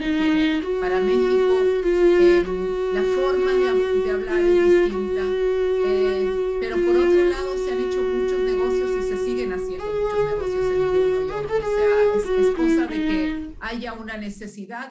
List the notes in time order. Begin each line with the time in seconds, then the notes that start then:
0.00 D#4
0.62 F#4
1.83 F4
2.45 F#4
4.29 F4
4.90 F#4
6.72 F4
7.35 F#4
9.78 G#4
10.40 F#4
11.29 G#4
11.49 A4
11.61 G#4
12.24 F#4
12.56 E4
12.88 D#4